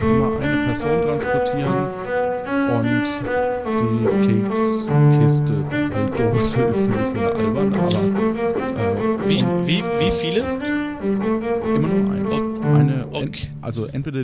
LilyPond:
\new Staff \with { instrumentName = "double bass" } { \time 4/4 \tempo 4 = 147 a4 d'4 ais4 b4 | fis4 b4 cis'4 d'4 | b4 a4 g4 a4 | d2 d'8 c'8 ais8 a8 |
ais8 g8 c'8 ais8 a8 g8 f8 g8 | a8 ais8 c'8 ais8 a8 g8 f4 | ais4. c'8 d'4 g8 a8 | ais8 a8 g4 a4 d4 | }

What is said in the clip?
immer eine Person transportieren und die Kekskiste, weil Dose ist ein bisschen albern, aber äh, wie, und, wie, wie genau. viele? Immer nur eine. Okay. Eine, okay. Also entweder